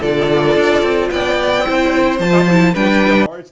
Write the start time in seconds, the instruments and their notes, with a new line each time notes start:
0.00 cello D3, viola F4, violin A4 D5
0.55 cello D4
0.82 cello C4
1.10 cello B3, violin D5 G5
1.64 cello C4, viola E4, violin C5
2.19 cello F3, viola F4, violin A5
2.49 viola E4
2.73 cello G3, viola D4, violin B4 G5